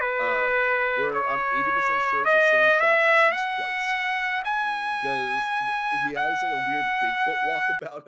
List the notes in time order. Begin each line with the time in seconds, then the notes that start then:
0.00 B4
1.13 C#5
2.24 D#5
2.80 E5
3.31 F#5
4.44 G#5
6.15 F#5